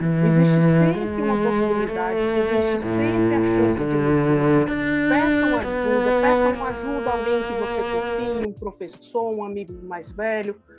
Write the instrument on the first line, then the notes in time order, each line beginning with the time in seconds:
cello
0.00 E3
0.94 G#3
1.87 A3
2.82 A2
3.77 D3
4.67 D4
5.62 B3
6.54 A#3